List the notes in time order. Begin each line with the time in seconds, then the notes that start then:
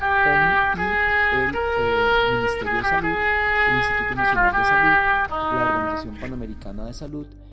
0.00 G4
0.77 G#4
1.53 A#4
2.65 G#4
2.82 G4
3.02 G#4
4.16 G4
4.35 F4
4.52 G4
5.29 D#4